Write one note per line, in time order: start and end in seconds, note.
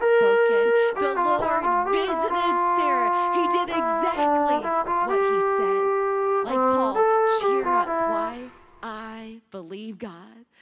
0.00 0.92 A#4
0.95 1.16 G4
1.16 1.39 F4
1.41 1.63 E4
1.63 1.86 F4
1.86 2.07 G4
2.07 2.29 E4
2.29 3.68 F4
3.72 4.16 E4
4.16 4.62 D4
4.62 4.85 E4
4.86 5.09 F4
5.09 6.47 G4
6.48 6.94 C4
6.94 7.40 A4
7.40 7.63 G4
7.64 7.86 F4
7.86 8.32 E4